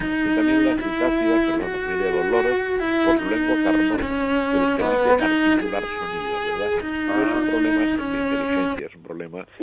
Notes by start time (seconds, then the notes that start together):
0.00 D#4
0.80 E4
1.61 F#4
2.79 E4
3.17 D#4
4.01 C#4
4.80 B3
5.19 D#4
5.60 G#4
6.80 D#4
7.98 C#4